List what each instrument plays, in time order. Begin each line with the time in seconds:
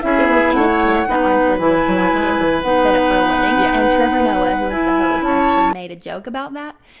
0.00 bassoon C#4, clarinet E4, oboe G#4, flute E5
0.28 bassoon B3
0.52 bassoon A3, oboe C#5, flute F#5
1.07 bassoon B3, clarinet D#4, oboe B4
1.58 bassoon E3, clarinet E4, flute G#5
1.87 bassoon F#3
2.12 bassoon G#3
2.38 bassoon E3
2.61 bassoon B3, clarinet D#4, flute F#5
4.69 bassoon E4, clarinet E4, flute G#5
5.21 bassoon C#4, oboe C#5, flute A5